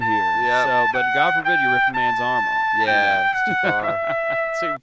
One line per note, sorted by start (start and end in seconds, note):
0.00 0.94 A5
0.94 1.41 F#5
1.44 1.91 G5
1.93 2.86 A5
2.86 3.34 G5
3.34 3.81 F#5
3.82 4.77 E5